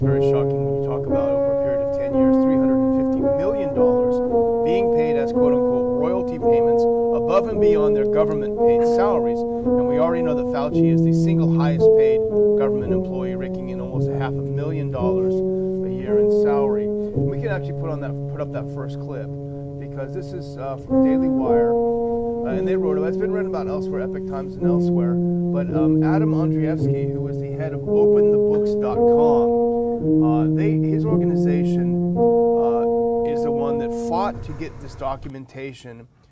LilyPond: \new Staff \with { instrumentName = "tuba" } { \time 4/4 \tempo 4 = 56 cis4 cis'4 c'4 cis'8 b8 | ais4 b4 ais4 gis4 | ais4 b4 e4 a8 gis8 | fis4 cis4 fis4 gis4 |
cis2.~ cis8 c'8 | ais4 fis2 f4 | dis4 cis4 gis4 ais4 | dis4 f4 ais2 | }